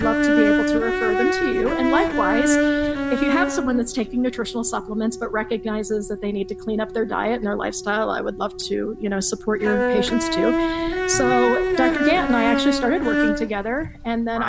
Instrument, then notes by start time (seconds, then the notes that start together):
cello
0.01 D4
0.80 F#4
1.69 E4
2.11 D4
2.94 C#4
3.78 F#4
9.65 B3
10.09 E4
10.91 F#4
11.74 E4
11.93 D4
12.17 C#4
13.04 D4